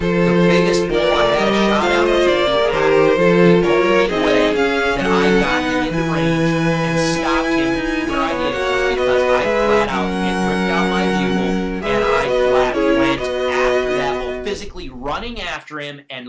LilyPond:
<<
  \new Staff \with { instrumentName = "violin" } { \time 4/4 \tempo 4 = 132 c''2 d''4 dis''4 | f''8 dis''8 d''4 c''2 | cis''4 dis''4 f''4 fis''4~ | fis''4 gis''2.~ |
gis''2~ gis''8. fis''4 dis''16~ | dis''8. e''4 fis''2~ fis''16~ | fis''2 e''4 dis''4 | cis''4 dis''2. | }
  \new Staff \with { instrumentName = "violin" } { \time 4/4 a'2 ais'2 | c''4. ais'4. a'4 | ais'4 gis'2 a'4 | b'1~ |
b'4.~ b'16 cis''2 b'16~ | b'4.~ b'16 ais'2~ ais'16~ | ais'2 b'2 | gis'8 ais'8 b'2. | }
  \new Staff \with { instrumentName = "viola" } { \time 4/4 f'2. g'4 | f'4. g'16 gis'16 g'4 f'4~ | f'4 dis'4 cis'2 | dis'4 e'2.~ |
e'2~ e'8. fis'4~ fis'16~ | fis'8. gis'4 cis'2~ cis'16~ | cis'2 gis'4 fis'4 | e'4 fis'2. | }
  \new Staff \with { instrumentName = "cello" } { \time 4/4 f2 ais8 a8 g4 | a4 ais4 dis4 f4 | ais4 c'4 cis'4 fis4 | b4 e2~ e8. e'16~ |
e'4 dis'8. cis'8 b8 ais4 b16~ | b8. gis4 fis2~ fis16~ | fis2 gis8 ais8 b4 | cis'4 b2. | }
>>